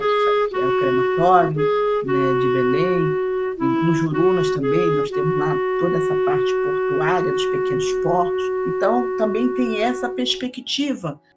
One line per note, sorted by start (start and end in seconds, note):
0.00 0.49 G#4
0.50 1.52 F#4
1.54 2.05 G#4
2.05 3.57 F#4
3.57 4.07 E4
4.10 4.59 F#4
4.59 5.08 G#4
5.08 10.42 F#4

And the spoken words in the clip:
que, que é o crematório né, de Belém. No Jurunas também, nós temos lá toda essa parte portuária dos pequenos portos. Então, também tem essa perspectiva,